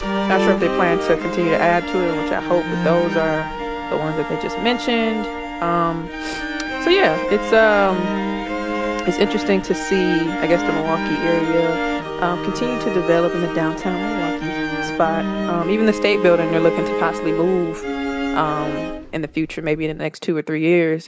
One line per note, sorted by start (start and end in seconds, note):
0.00 0.61 G3
0.00 0.28 G4
0.00 0.28 A#4
0.00 0.58 D5
0.28 0.57 F4
0.28 0.58 A4
0.57 0.88 C4
0.57 1.76 D#4
0.57 1.17 G4
0.57 1.19 D#5
0.88 1.18 A#3
1.18 1.78 G#3
1.18 1.79 C5
1.18 2.38 F5
1.78 2.37 A#3
1.78 2.36 D4
1.78 6.70 A#4
2.36 2.65 D#3
2.36 3.55 D#4
2.36 3.57 G5
2.65 2.95 F3
2.97 3.26 G3
3.30 3.57 D#3
3.57 6.07 A#3
3.57 6.09 D4
3.57 6.11 F5
6.07 6.36 D#4
6.07 7.58 D#4
6.07 7.27 G5
6.37 6.67 D4
6.69 6.98 C4
6.69 7.58 C5
6.98 7.28 A#3
7.27 7.57 G#3
7.27 7.87 F5
7.57 7.86 A#3
7.57 7.88 D4
7.57 8.47 A#4
7.86 8.45 G3
7.86 9.05 D#4
7.86 8.15 D#5
8.15 9.64 F5
8.47 9.06 G#3
8.47 9.06 C5
9.05 9.65 A#3
9.05 9.64 D4
9.05 15.57 A#4
9.66 10.25 D#4
9.66 10.26 G5
10.25 10.54 A#3
10.25 10.84 D4
10.25 10.83 F5
10.54 10.84 G#3
10.83 11.14 G3
10.83 11.73 D#4
10.83 11.42 G5
11.15 11.45 G#3
11.42 11.99 A#3
11.42 12.01 F5
11.73 12.02 D4
11.99 13.18 D#3
11.99 13.81 G4
11.99 13.79 D#5
13.18 13.78 D#4
13.80 14.41 A#3
13.80 14.41 D4
13.80 14.39 F5
14.40 15.01 D#3
14.40 14.68 D#4
14.40 14.99 G5
14.68 14.83 D4
14.87 17.84 D#4
14.99 15.60 G3
14.99 15.59 D#5
15.57 17.81 G#3
15.57 18.99 G#4
15.57 17.81 C5
17.81 18.39 C#4
17.81 18.42 C#4
17.81 18.40 F5
18.39 18.98 C4
18.39 19.02 D#4
18.39 19.03 D#5